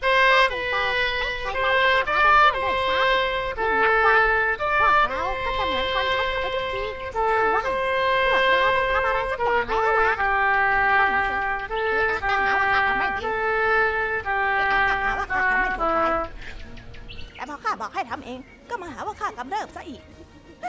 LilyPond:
\new Staff \with { instrumentName = "oboe" } { \time 4/4 \tempo 4 = 118 c''4 b'2 c''4 | d''4 c''2 a'4~ | a'4 d''4 c''2~ | c''2 a'4 c''4~ |
c''2~ c''8 ais'8 a'4 | g'2. a'4 | g'2 a'2 | g'2 fis'4 e'4 | }